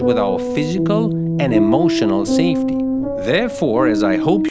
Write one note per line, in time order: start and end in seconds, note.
0.00 0.74 B3
0.74 1.49 E3
1.51 2.26 E4
2.27 3.02 C4
3.02 3.75 C#4
3.75 4.49 D#4